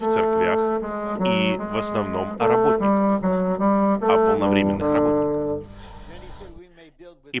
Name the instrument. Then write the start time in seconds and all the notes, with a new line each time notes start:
bassoon
0.00 A3
0.81 G#3
1.18 F#3
1.57 G#3
2.39 A3
2.79 G3
3.21 F#3
3.58 G3
4.00 A3
4.37 G2
4.79 D3